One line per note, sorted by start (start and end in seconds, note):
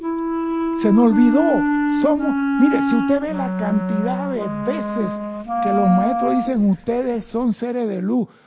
0.00 1.08 E4
1.08 2.15 D4
2.15 3.24 C#4
3.26 4.35 F#3
4.35 5.44 G#3
5.44 6.54 A#3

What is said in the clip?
Se nos olvidó. Somos, mire, si usted ve la cantidad de veces que los maestros dicen, ustedes son seres de luz,